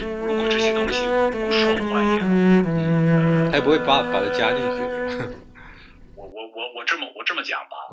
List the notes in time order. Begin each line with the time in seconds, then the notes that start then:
0.00 A3
0.90 B3
1.32 A3
1.78 G#3
2.21 F#3
2.64 E3
3.54 B3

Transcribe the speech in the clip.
如果这些东西不受欢迎，嗯，呃，他也不会把把它加进去，是吧？我我我这么我这么讲吧，